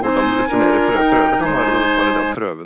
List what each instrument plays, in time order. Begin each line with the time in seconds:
0.00 bassoon C4, clarinet D#4, oboe C5, flute G#5
0.48 bassoon D4, clarinet F4, oboe A#4
0.93 bassoon D#4, clarinet D#4, flute G5
1.40 bassoon G#3, oboe C5, flute G#5